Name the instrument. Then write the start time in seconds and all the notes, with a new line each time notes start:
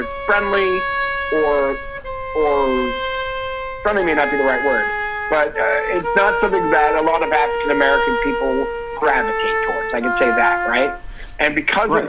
oboe
0.00 C#5
2.04 C5
3.97 G#4
5.54 A4
6.03 A#4
6.50 A4
7.00 A#4
9.00 A4
10.00 F4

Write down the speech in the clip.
it's friendly or or friendly may not be the right word, but uh, it's not something that a lot of African American people gravitate towards. I can say that, right? And because Right. of